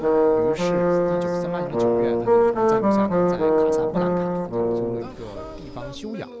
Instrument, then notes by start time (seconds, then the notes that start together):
bassoon
0.00 D#3
0.57 F3
1.71 A#2
2.25 A#3
2.54 A3
2.80 G3
3.09 F3
3.37 D#3
3.93 F3
4.49 A#2